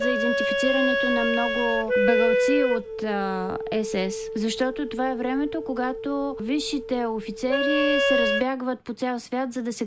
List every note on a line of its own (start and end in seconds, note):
0.00 1.86 C#5
1.87 2.80 B4
2.80 7.49 A4
7.49 8.42 C#5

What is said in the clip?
за идентифицирането на много бегалци от СС. Защото това е времето, когато висшите офицери се разбягват по цял свят, за да се